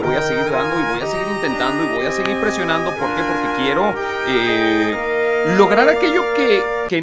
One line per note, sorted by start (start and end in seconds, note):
0.00 1.00 D#3
0.00 0.49 D#4
0.00 1.00 A#4
0.00 0.51 G5
0.51 1.00 F4
0.51 1.00 G#5
1.00 1.49 D#4
1.00 2.97 G4
1.00 2.97 D#5
1.00 1.98 A#5
1.49 1.98 D4
1.98 2.96 C4
1.98 3.95 G#5
2.98 3.94 D4
2.98 3.93 F4
2.98 4.45 A#4
3.93 4.90 D#4
3.93 4.43 G4
3.93 4.92 G5
4.45 4.93 G#4
4.45 5.92 D#5
4.90 6.87 A#3
4.90 6.89 A#4
4.90 6.88 F5
5.94 6.89 D5